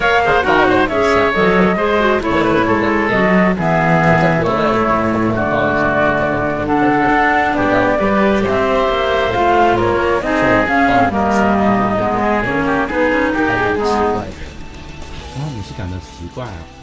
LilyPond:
<<
  \new Staff \with { instrumentName = "flute" } { \time 4/4 \tempo 4 = 135 f''4 fis''4 e''4 dis''4~ | dis''4 cis''2 dis''4 | e''2 cis''2 | d''2. fis''4~ |
fis''4 d''2 e''4~ | e''4 f''4 cis''4 dis''4 | f''4 dis''2. | cis''4 b'4 ais'8 gis'4. | }
  \new Staff \with { instrumentName = "oboe" } { \time 4/4 cis''8 c''8 ais'8 c''8 cis''2 | c''4 cis''8 b'8 a'2 | gis'2 e'2 | fis'2. a'4~ |
a'4 g'4 b'4 c''4~ | c''2 ais'4 gis'4~ | gis'4 ais'4 dis'4. gis'8~ | gis'8 g'8 gis'4 g'4 dis'4 | }
  \new Staff \with { instrumentName = "clarinet" } { \time 4/4 ais'8 gis'8 fis'4 gis'4 a'4 | gis'8 fis'8 e'2 fis'4 | b2 a2~ | a2. d'4~ |
d'2 g'2~ | g'4 f'2 dis'4 | cis'8 c'8 ais2 b4 | cis'4 dis'2 b4 | }
  \new Staff \with { instrumentName = "cello" } { \time 4/4 ais4 dis'4 cis'4 fis4 | gis4 a4 gis4 fis4 | e2 a4 a,4 | d1 |
d'4 b4 g4 c'4 | ais4 a4 ais4 c'4 | cis'4 g2 gis4 | ais4 b8 cis'8 dis'4 gis4 | }
>>